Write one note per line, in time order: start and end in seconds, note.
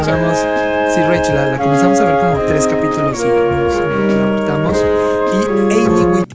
0.00 1.56 G#3
0.00 1.57 D#4
0.00 1.58 C5
0.00 1.58 G#5
1.57 2.34 C#4
1.57 2.35 C#4
1.57 3.14 G#4
1.57 2.35 F5
2.34 3.12 C4
2.34 3.13 D#4
2.34 3.12 D#5
3.12 3.71 A#3
3.12 3.90 F4
3.12 4.71 A#4
3.12 4.68 C#5
3.72 3.90 G#3
3.90 4.68 G3
3.90 5.46 D#4
4.70 5.47 G#3
4.70 6.24 G#4
4.70 5.47 C5
5.47 5.86 G3
5.47 6.24 F4
5.47 6.24 C#5
5.88 6.24 F3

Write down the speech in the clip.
abandonamos. Sí, Rachel, la, la comenzamos a ver como tres capítulos y nos, nos la abortamos. Y Amy with